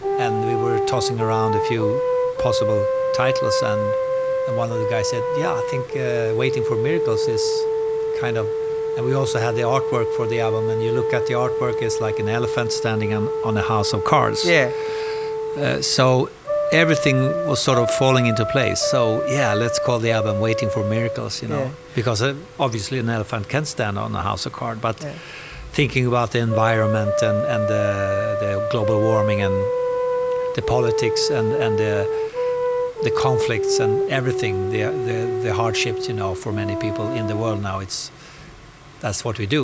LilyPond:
\new Staff \with { instrumentName = "horn" } { \time 4/4 \tempo 4 = 51 g'4 a'8 b'8 c''2 | b'4 a'2.~ | a'1~ | a'2 d''4 e''4 |
d''4 cis''4 b'2~ | b'2~ b'8 cis''8 d''4~ | d''8 c''8 b'4 a'4. b'8 | a'8 g'8 fis'2 e'4 | }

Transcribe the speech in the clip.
And we were tossing around a few possible titles, and, and one of the guys said, Yeah, I think uh, Waiting for Miracles is kind of. And we also had the artwork for the album, and you look at the artwork, it's like an elephant standing on, on a house of cards. Yeah. Uh, so everything was sort of falling into place. So yeah, let's call the album "Waiting for Miracles," you know, Yeah. because uh, obviously an elephant can stand on a house of cards, but Yeah. thinking about the environment and and the, the global warming and the politics and and the the conflicts and everything, the the the hardships, you know, for many people in the world now, it's that's what we do.